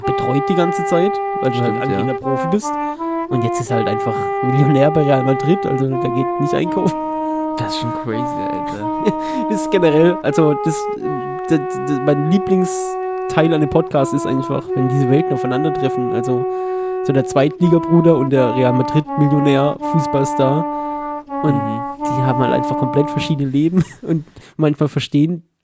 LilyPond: \new Staff \with { instrumentName = "saxophone" } { \time 4/4 \tempo 4 = 82 g'2. c'8 d'8 | e'8 f'8 g'2. | f'4 dis'2 d'4 | dis'2 gis'4 fis'4~ |
fis'2. e'4 | fis'1 | e'4 d'4 cis'4 d'4~ | d'4 cis'4 d'2 | }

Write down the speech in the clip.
betreut die ganze Zeit, weil du halt Stimmt, angehender ja. Profi bist. Und jetzt ist er halt einfach Millionär bei Real Madrid, also der geht nicht einkaufen. Das ist schon crazy, Alter. Das ist generell, also das, das, das mein Lieblingsteil an dem Podcast ist einfach, wenn diese Welten aufeinandertreffen. Also so der Zweitligabruder und der Real Madrid-Millionär, Fußballstar. Und mhm. die haben halt einfach komplett verschiedene Leben und manchmal verstehen